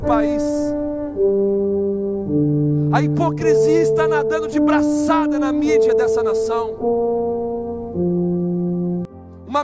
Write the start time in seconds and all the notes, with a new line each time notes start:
0.03 D4
1.14 G3
2.26 D3
3.39 A3
4.52 D4
5.64 A3
6.80 A#3
7.93 F3